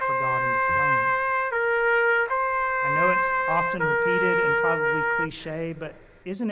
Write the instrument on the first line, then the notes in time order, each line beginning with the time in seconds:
trumpet
0.00 C5
1.51 A#4
2.29 C5
3.79 A#4